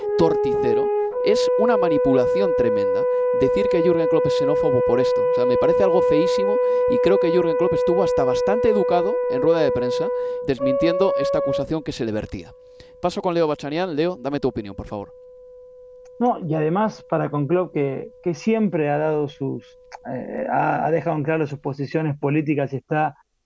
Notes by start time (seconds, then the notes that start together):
0.00 G#4
1.12 B4
10.57 C#5
11.67 B4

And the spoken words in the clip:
torticero. Es una manipulación tremenda decir que Jürgen Klopp es xenófobo por esto. O sea, me parece algo feísimo y creo que Jürgen Klopp estuvo hasta bastante educado en rueda de prensa desmintiendo esta acusación que se le vertía. Paso con Leo Bachanian. Leo, dame tu opinión, por favor. No, y además para con Klopp que, que siempre ha dado sus, eh, ha, dejado en claro sus posiciones políticas y está